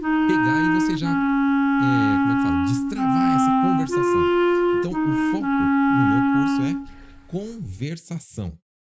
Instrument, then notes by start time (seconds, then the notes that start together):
clarinet
0.00 D#4
1.02 C#4
2.94 C4
3.89 F4
4.90 D#4
5.38 C#4